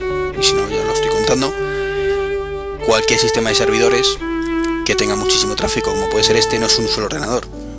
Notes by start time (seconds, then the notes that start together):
0.00 F#4
0.35 G4
0.69 A4
1.39 G4
2.79 A4
3.46 G4
4.20 E4
4.90 F#4
5.58 A4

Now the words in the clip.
y si no ya lo estoy contando cualquier sistema de servidores que tenga muchísimo tráfico como puede ser este no es un solo ordenador.